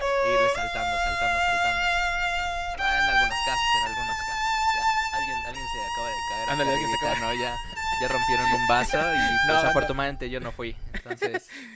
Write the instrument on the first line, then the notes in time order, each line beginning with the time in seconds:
violin
0.00 C#5
0.55 F5
2.77 G5
3.30 A#5
3.86 A5
5.54 A#5
7.75 A5
8.88 G5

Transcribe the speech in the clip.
e irle saltando, saltando, saltando. Bueno, en algunos casos, en algunos casos. Ya, alguien, alguien se acaba de caer. Ándale, alguien se acaba- ¿no? Ya, ya rompieron un vaso y pues no. afortunadamente yo no fui. Entonces,